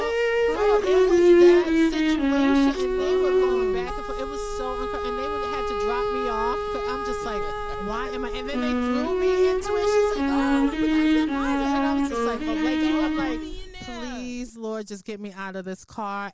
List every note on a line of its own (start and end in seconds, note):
0.00 0.55 A#4
0.55 0.82 G#4
0.83 1.08 F#4
1.08 1.63 F4
1.65 1.92 E4
1.92 2.18 D#4
2.18 2.73 C#4
2.74 3.84 F#4
3.86 8.53 G#4
8.53 9.05 B3
9.05 9.60 F#4
9.64 10.15 G#4
10.15 10.70 C#4
10.72 11.27 D#4
11.27 12.10 C#4
12.11 12.38 A#3
12.40 13.50 D#4